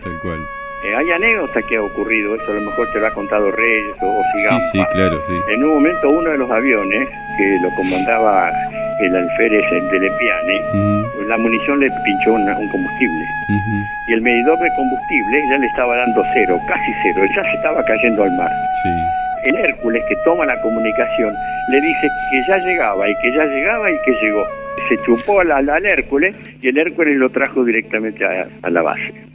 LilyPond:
\new Staff \with { instrumentName = "flute" } { \time 4/4 \tempo 4 = 76 cis''2. dis''4 | cis''4 fis''8 e''8 dis''8 cis''8 dis''4 | cis''4 gis''4 fis''4 e''4 | dis''2 cis''4 fis''4 |
gis''2 fis''4 gis''4 | fis''4 gis''4 e''4 fis''4~ | fis''8 e''8 dis''4 e''4 fis''4~ | fis''4 e''4 dis''4 cis''4 | }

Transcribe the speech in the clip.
Tal cual. Eh, hay anécdotas que ha ocurrido, eso a lo mejor te lo ha contado Reyes o, o Sigampa. Sí, sí, claro, sí. En un momento uno de los aviones, que lo comandaba el alférez de Lepiane, pues la munición le pinchó un combustible. Y el medidor de combustible ya le estaba dando cero, casi cero, ya se estaba cayendo al mar. Sí el Hércules que toma la comunicación le dice que ya llegaba y que ya llegaba y que llegó. Se chupó al, al Hércules y el Hércules lo trajo directamente a, la base.